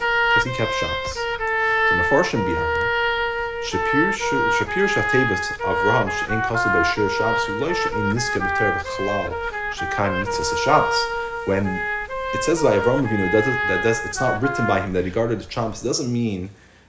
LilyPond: \new Staff \with { instrumentName = "oboe" } { \time 4/4 \tempo 4 = 129 ais'4 c''4. ais'8 a'4~ | a'4 ais'2. | a'4 ais'4 gis'2 | ais'4 gis'8 fis'8 f'4 ais'4~ |
ais'8 a'8 ais'8 gis'8 g'4 c''4 | ais'8 gis'8 g'8 c''8 ais'2~ | ais'4 gis'4 c''4 ais'4 | gis'2~ gis'8 fis'8 f'4 | }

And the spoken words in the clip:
Because he kept Shabbos. So Mefarshim Biharu. Shapir Shatevas Avraham She'en Kasu by Shir Shabbos Ulay She'en Niska B'ter V'chalal She'kaim Mitzvah Shabbos. When it says by Avraham Avinu that, that does, it's not written by him that he guarded the Shabbos, it doesn't mean,